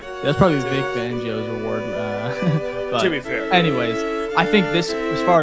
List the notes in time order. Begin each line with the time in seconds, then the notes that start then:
0.00 A#3 F#4 C#5 F#5
1.10 B3 B4 D5
2.15 G4
3.23 C#4 E4 A4 E5
4.29 D4 F5
4.86 C4 E4 E5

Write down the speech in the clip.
That's probably Vic Fangio's reward. Uh, but to be fair, anyways, yeah. I think this, as far